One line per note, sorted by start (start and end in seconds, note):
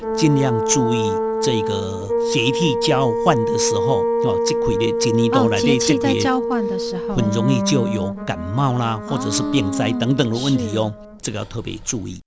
0.00 2.03 A3
2.07 7.14 A#3
7.14 8.14 G3
8.14 11.20 G#3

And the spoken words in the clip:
尽量注意。这个节气交换的时候，哦，这块的今年都哦，来节气在这交换的时候，很容易就有感冒啦，或者是病灾等等的问题哦。这个要特别注意。